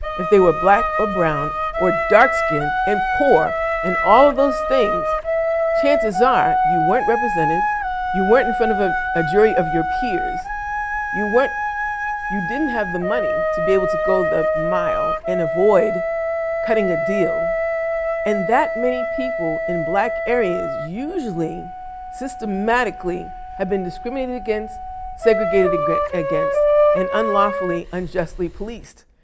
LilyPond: \new Staff \with { instrumentName = "flute" } { \time 4/4 \tempo 4 = 69 dis''2 e''4 fis''4 | e''4 dis''4 e''4 fis''4 | gis''4 fis''2. | gis''2. dis''4~ |
dis''4. e''2~ e''8~ | e''1 | fis''1~ | fis''4 e''8 d''8 cis''8 d''8 cis''4 | }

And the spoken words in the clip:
if they were black or brown or dark skinned and poor and all of those things, chances are you weren't represented, you weren't in front of a, a jury of your peers, you weren't you didn't have the money to be able to go the mile and avoid cutting a deal. And that many people in black areas usually systematically have been discriminated against, segregated against, and unlawfully, unjustly policed.